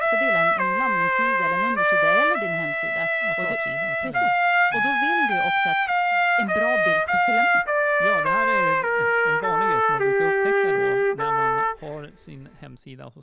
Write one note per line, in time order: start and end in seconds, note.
0.00 0.58 E5
0.58 1.76 C5
1.76 2.34 D5
2.34 4.11 E5
4.13 4.71 F5
4.71 5.30 G#5
5.30 5.87 G5
5.87 6.46 F5
6.47 7.06 D#5
7.07 7.66 F5
7.66 8.24 D5
8.24 8.82 C5
8.82 9.41 A#4
9.43 9.99 A4
9.99 11.17 G4
11.18 11.77 A4